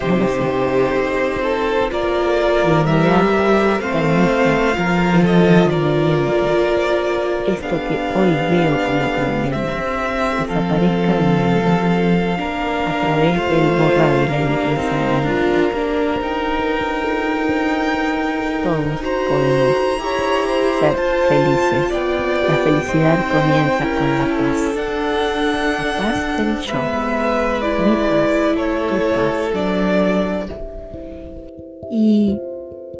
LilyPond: <<
  \new Staff \with { instrumentName = "violin" } { \time 4/4 \tempo 4 = 63 c''2 d''4 e''4 | f''4. dis''8 d''2 | f''2 e''4 f''4~ | f''1~ |
f''4 g''2. | ais''2 a''4 g''4~ | g''2 fis''2 | e''4 d''4 cis''4 d''4 | }
  \new Staff \with { instrumentName = "violin" } { \time 4/4 g'4. a'8 ais'2 | c''4 ais'8 a'8 ais'2 | g'2. a'4~ | a'4 ais'4 c''4 ais'4~ |
ais'1 | c''4 cis''8 c''4. d''4 | c''4 ais'8 a'2~ a'8 | b'2 a'2 | }
  \new Staff \with { instrumentName = "viola" } { \time 4/4 dis'2 f'4 g'4 | c'4 f'2. | d'2 c'2~ | c'4 d'4 f'4 d'8 dis'8 |
f'8 d'8 dis'2. | fis'4 g'4 f'2 | dis'4 e'4 d'2 | b4 e'2 d'4 | }
  \new Staff \with { instrumentName = "cello" } { \time 4/4 c4 c'4 ais4 g4 | a4 f4 ais2 | b2 c'4 f4~ | f4 ais4 a4 ais8 c'8 |
d'8 ais8 dis'2.~ | dis'4 e'4 f'4 b4 | c'4 cis'4 d'2 | gis2 a4 fis4 | }
>>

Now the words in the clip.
No lo sé. Divinidad permite que este inconveniente, esto que hoy veo como problema, desaparezca de mi vida a través del borrado y la limpieza de memorias. todos podemos ser felices. La felicidad comienza con la paz. La paz del yo. Mi paz, tu paz. Y